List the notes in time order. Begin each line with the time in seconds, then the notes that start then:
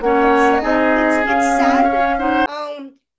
0.00 A#3 C#4 C#5 F#5
0.61 C4 D#4 G#4 D#5
1.23 C#4 F5
1.56 C4
1.84 C#4 C#5
2.19 D#4 C5 F#5